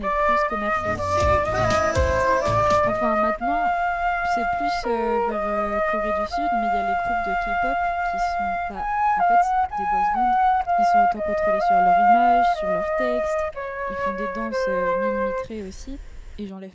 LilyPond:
\new Staff \with { instrumentName = "flute" } { \time 4/4 \tempo 4 = 124 d''4 dis''4 d''4 dis''4 | c''4 d''4 dis''4 f''4~ | f''2 ais'4 dis''4~ | dis''4 f''2.~ |
f''2 gis''4 f''8 fis''8 | gis''4 fis''4 f''4 dis''4 | f''2 dis''2 | cis''2 c''2 | }